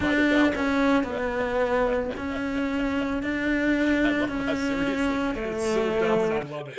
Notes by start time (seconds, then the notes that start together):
0.00 D4
0.55 C#4
1.03 B3
2.17 C#4
3.22 D4
4.28 C#4
5.34 A3